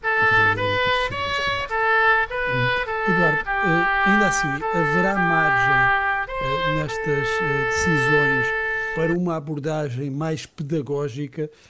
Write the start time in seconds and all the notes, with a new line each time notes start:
0.03 A4
0.56 B4
1.11 C#5
1.69 A4
2.30 B4
2.86 A4
3.45 G4
4.60 A4
5.14 G4
6.27 C5
6.87 A4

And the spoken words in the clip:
verdadeiramente absurdas como esta. Hum. Eduardo, uh, ainda assim, haverá margem nestas decisões para uma abordagem mais pedagógica?